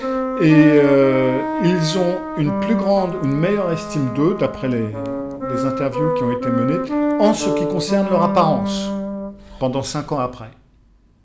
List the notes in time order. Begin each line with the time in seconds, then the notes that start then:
0.00 C4
0.47 D4
1.00 D#4
2.44 G3
2.94 G#3
4.91 C#3
5.39 C4
5.91 B3
6.39 C4
6.87 D4
7.37 D3
7.86 G3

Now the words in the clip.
Et euh, ils ont une plus grande, une meilleure estime d'eux, d'après les, les, interviews qui ont été menées, en ce qui concerne leur apparence, pendant cinq ans après.